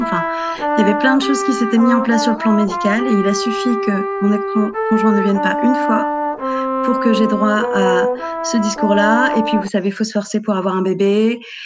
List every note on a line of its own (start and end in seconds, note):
0.00 0.58 E4
0.60 1.19 D4
1.20 1.78 G4
1.78 2.07 C4
2.08 2.38 D4
2.38 2.67 E4
2.70 2.97 F4
2.97 4.73 G4
4.73 5.32 A4
5.34 6.38 D4
6.39 7.57 C4
7.59 8.18 B3
8.18 8.76 E4
8.76 9.65 D4